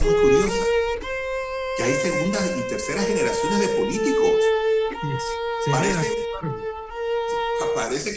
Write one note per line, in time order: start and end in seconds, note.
0.02 0.48 G#4
0.48 0.97 A#4
1.02 2.95 C5
2.95 3.93 A#4
3.93 4.91 A4
4.93 6.40 A#4
6.40 6.89 A4
6.89 7.87 A#4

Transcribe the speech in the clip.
muy curiosa. Ya hay segundas y terceras generaciones de políticos. Yes. Parece, parece